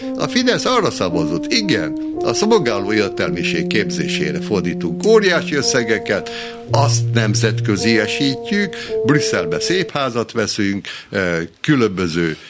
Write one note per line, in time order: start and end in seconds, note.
0.00 1.07 C4
1.09 1.61 D4
1.61 2.14 D#4
2.15 3.21 F4
3.21 5.60 F3
5.60 6.67 A#3
6.68 7.75 A#2
7.77 8.84 A#3
8.87 9.89 A3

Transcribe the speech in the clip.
A Fidesz arra szavazott, igen, a szolgáló értelmiség képzésére fordítunk óriási összegeket, azt nemzetköziesítjük, Brüsszelbe szép házat veszünk, eh, különböző...